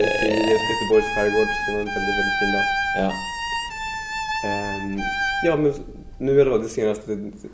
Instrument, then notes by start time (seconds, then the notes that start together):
violin
0.00 G#5
0.29 A#5
0.93 G#5
1.85 G5
3.08 A#5
3.70 A5
4.97 G5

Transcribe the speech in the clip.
I Göteborgs skärgård. Så det var en väldigt, väldigt fin dag. Ja. Ehm, ja, men nu fall det senaste,